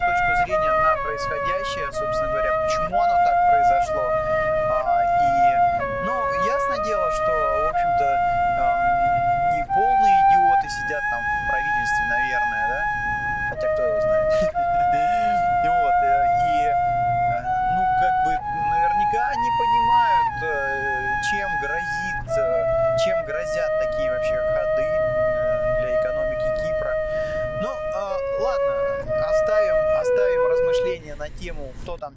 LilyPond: \new Staff \with { instrumentName = "flute" } { \time 4/4 \tempo 4 = 62 f''8 dis''8 cis''4 dis''4 f''4 | dis''4 f''4 cis''4 dis''4 | f''2 g''4 gis''4~ | gis''2 dis''4 f''4~ |
f''2 fis''4 gis''4 | ais''4 gis''2 e''4 | dis''1~ | dis''4 cis''4 dis''4 b'4 | }